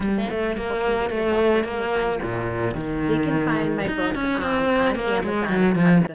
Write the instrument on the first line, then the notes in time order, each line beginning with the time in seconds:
cello
0.00 G3
0.29 A3
0.57 A#3
1.10 A3
1.64 A#3
2.22 A#2
2.74 D#3
3.87 D#4
4.14 C#4
4.41 C4
4.95 A#3
5.23 G#3
5.49 F#3
5.75 F3